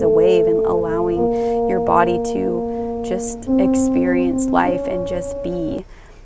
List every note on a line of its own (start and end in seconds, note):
0.00 1.15 A3
1.15 3.46 A#3
3.46 4.62 C4
4.64 5.78 C#4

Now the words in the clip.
a wave and allowing your body to just experience life and just be.